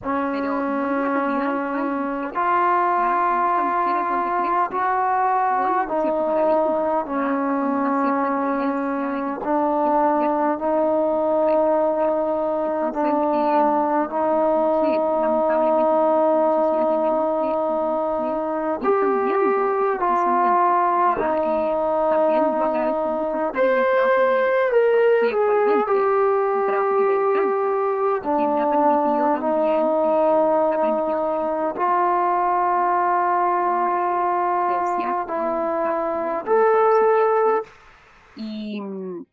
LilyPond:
\new Staff \with { instrumentName = "trombone" } { \time 4/4 \tempo 4 = 51 cis'2 f'2 | fis'4 dis'4 cis'2 | d'4 dis'2 d'4 | dis'1 |
g'4 f'4 dis'2 | c''4 ais'8 gis'8 g'2 | d'4 dis'2 f'4~ | f'2 e'4 a'4 | }